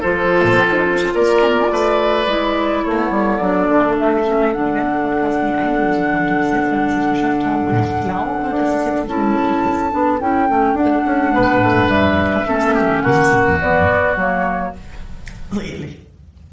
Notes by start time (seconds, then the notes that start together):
0.00 F3 F4 A4 C5
1.13 A#3 A#4 D5
1.71 A3 B4
2.26 G#3 E4
2.84 A3 A4 C#5
3.10 G3
3.37 F#3 D4 D5
3.68 D3
3.98 A3 E5
4.24 C#4
4.53 D3 D4 F#5
8.49 D4
9.07 C#4 E4 A5
9.90 B3 D4
10.20 C#4 E4 G5
10.48 A3 C#4
10.73 D4 F#5
11.05 C#4
11.33 B3 B4
11.62 A3
11.88 G3 E5
12.46 A3 C#4 A4
12.74 G4
13.00 A#3 F#4 F#5
13.60 B3 D5
14.15 F#3 A#3 C#5